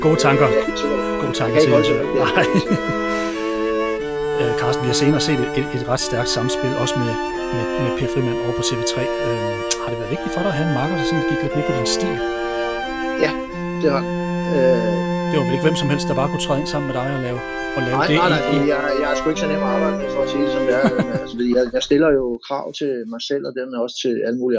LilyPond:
<<
  \new Staff \with { instrumentName = "violin" } { \time 4/4 \tempo 4 = 90 e''2 cis''4 b'4 | e''4 cis''4 fis''2~ | fis''4 a''2. | ais''2.~ ais''16 g''8.~ |
g''4~ g''16 f''8 g''2~ g''16~ | g''16 a''2.~ a''8.~ | a''2 g''4 f''4 | e''4 d''4 c''2 | }
  \new Staff \with { instrumentName = "violin" } { \time 4/4 c''4 b'4 a'4 fis'4 | b'4 a'2.~ | a'4 d''2 dis''4 | d''1~ |
d''16 c''2 d''4 c''8.~ | c''1~ | c''2. d''4 | c''4 b'4 g'2 | }
  \new Staff \with { instrumentName = "viola" } { \time 4/4 a'4 e'2 dis'4 | e'2 d'2~ | d'4 fis'4 f'2~ | f'2.~ f'16 e'8 d'16~ |
d'16 e'4 f'2 e'8.~ | e'16 f'2.~ f'8.~ | f'2 g'2~ | g'4. f'8 dis'2 | }
  \new Staff \with { instrumentName = "cello" } { \time 4/4 a4 gis4 a2 | gis4 a4 d2~ | d4 d'2 c'4 | ais1~ |
ais4~ ais16 a4 ais4 c'8.~ | c'16 f2.~ f8.~ | f4 f'4 e'4 b4 | c'4 g4 c2 | }
>>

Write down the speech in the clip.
Gode tanker. Gode tanker til Jens Jørgen. Øh, Carsten, vi har senere set et, et, et ret stærkt samspil, også med, med, med Per Frimand over på TV3. Øhm, har det været vigtigt for dig at have en marker, der sådan gik lidt med på din stil? Ja, det har den. Øh... Det var vel ikke hvem som helst, der bare kunne træde ind sammen med dig og lave, og lave nej, det? Nej, nej, i, jeg, jeg er sgu ikke så nem at arbejde med, for at sige det som det er. altså, jeg, jeg stiller jo krav til mig selv, og dermed også til alle mulige